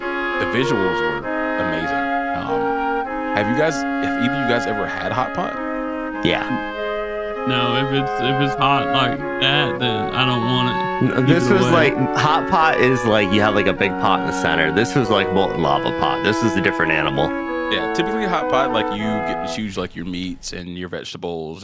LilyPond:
<<
  \new Staff \with { instrumentName = "flute" } { \time 4/4 \tempo 4 = 98 cis''2 dis''4 f''4 | g''4 gis''4 f''2 | dis''2 gis''4 dis''4 | gis''4 fis''4 f''4 cis''4 |
fis''8 gis''8 a''4 gis''4. fis''8 | gis''2~ gis''8 fis''4.~ | fis''4. gis''2~ gis''8~ | gis''4 fis''2 e''4 | }
  \new Staff \with { instrumentName = "oboe" } { \time 4/4 gis'4 ais'4 gis'2 | ais'4 gis'2.~ | gis'2 c''2 | dis''4 c''4 cis''4 gis'4 |
cis''2. b'8 a'8~ | a'8 d''4 cis''4 ais'4.~ | ais'8 b'2.~ b'8 | cis''2 b'8 a'8 gis'4 | }
  \new Staff \with { instrumentName = "clarinet" } { \time 4/4 f'2 dis'4 cis'4~ | cis'4 dis'4 cis'2~ | cis'4 dis'2 gis'4~ | gis'2. f'4 |
fis'1~ | fis'4. f'4 cis'4.~ | cis'8 fis'4 e'2~ e'8~ | e'2 dis'4 b4 | }
  \new Staff \with { instrumentName = "bassoon" } { \time 4/4 cis'8 c'8 ais4 c'4 cis'4 | ais4 c'4 cis'2~ | cis'4 c'4 gis2 | c'4 gis4 cis'4. b8 |
a8 gis8 fis4 cis'4 d'4 | cis'8 b4 cis'4 fis4.~ | fis8 dis4 e4 e'4 dis'8 | cis'8 b8 a4 b4 e4 | }
>>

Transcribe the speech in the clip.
the visuals were amazing. Um, have you guys, have either you guys ever had hot pot? Yeah. No, if it's if it's hot like that, then I don't want it. N- This it was away. like hot pot is like you have like a big pot in the center. This was like molten lava pot. This is a different animal. Yeah, typically hot pot, like you get to choose like your meats and your vegetables